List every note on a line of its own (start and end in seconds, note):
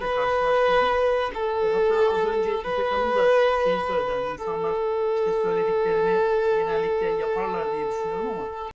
0.00 1.30 B4
1.34 2.64 A4
2.64 4.37 B4
4.37 8.71 A4